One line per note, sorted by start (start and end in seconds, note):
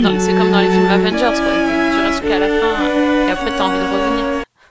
0.00 1.10 F#3
0.00 1.10 F#4
0.00 1.12 A4
0.00 1.09 A5
1.09 2.21 C#4
1.09 2.21 E4
1.09 1.66 D5
1.09 2.20 G#5
1.66 2.22 E5
2.22 3.33 D4
2.22 3.35 D4
2.22 2.77 A4
2.22 4.44 F#5
2.78 3.34 B4
3.34 4.44 A#3
3.34 4.44 C#4
3.34 4.44 C#5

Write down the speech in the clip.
dans, comme les films Avengers quoi. Tu- restes qu'à la fin et après tu as envie de revenir.